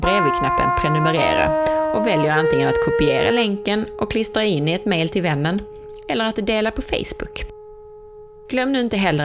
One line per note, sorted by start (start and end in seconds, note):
0.03 1.15 F4
1.15 2.31 D#4
2.32 3.46 A#4
3.46 9.23 G#4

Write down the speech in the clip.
bredvid knappen Prenumerera och väljer antingen att kopiera länken och klistra in i ett mejl till vännen eller att dela på Facebook. Glöm nu inte heller